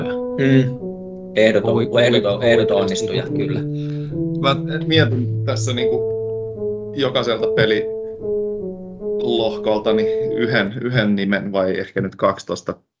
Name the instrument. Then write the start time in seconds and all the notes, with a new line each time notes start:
tuba
0.00 B3
0.79 F#3
1.61 G#3
2.47 A3
3.27 D3
4.12 E3
4.93 A2
5.76 A3
6.55 G#3
7.37 A3
8.21 G#3
8.59 F#3
8.99 G#3
9.84 A3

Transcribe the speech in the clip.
Ja Mm. Ehdoton, hui- ehdoton, onnistuja, kyllä. Mä mietin tässä niin kuin jokaiselta peli lohkolta niin yhden, yhden nimen vai ehkä nyt 12